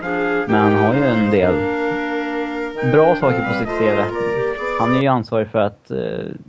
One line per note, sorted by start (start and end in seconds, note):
0.00 0.45 F3
0.00 0.48 D4
0.00 0.48 G#4
0.00 0.47 F5
0.47 0.92 D#3
0.47 1.39 D#4
0.47 0.92 G4
0.47 0.93 G5
0.92 1.38 G#3
0.92 1.37 C5
0.92 2.74 F5
1.38 2.73 A#3
1.38 2.75 D4
1.38 3.20 A#4
2.73 3.18 D#3
2.73 2.98 D#4
2.73 3.21 G5
2.99 3.22 D4
3.19 3.42 F3
3.19 3.65 C4
3.19 3.43 A4
3.19 3.64 F5
3.43 3.64 G3
3.43 3.65 B4
3.64 4.09 A3
3.64 4.33 F4
3.64 4.09 C5
3.64 4.10 D#5
4.09 4.55 A#3
4.09 4.55 A#4
4.09 5.01 D5
4.33 4.55 G4
4.55 5.01 B3
4.55 5.01 G#4
4.55 5.01 D5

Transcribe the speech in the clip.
men han har ju en del bra saker på sitt CV. Han är ju ansvarig för att eh,